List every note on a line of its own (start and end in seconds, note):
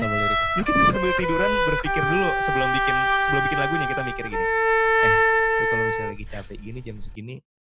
0.00 0.61 E5
0.65 0.92 D5
0.92 1.21 C5
1.21 1.82 B4
1.84 4.29 G4
4.32 6.15 A4